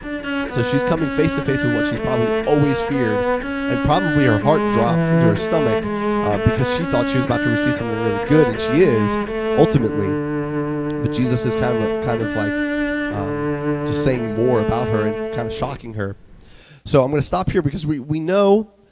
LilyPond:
\new Staff \with { instrumentName = "cello" } { \time 4/4 \tempo 4 = 123 d'8 cis'8 b4 cis'4 d'4 | a4 ais4 b4 cis'4 | d'4 gis4 e4 a4 | gis4 a8 b8 cis'4 d'4 |
ais4 b8 a8 gis4 a4 | d2. a4~ | a4 d'2 d4~ | d4 a2. | }